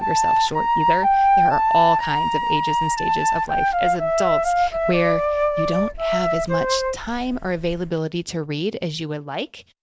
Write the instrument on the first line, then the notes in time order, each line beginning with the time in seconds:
flute
0.00 A5
0.53 A#5
1.03 G5
1.50 A5
1.99 A#5
2.96 A5
3.48 G5
3.72 F5
3.98 E5
4.44 F5
4.71 E5
4.92 D5
5.97 E5
6.48 C5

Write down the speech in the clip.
yourself short either. There are all kinds of ages and stages of life as adults where you don't have as much time or availability to read as you would like.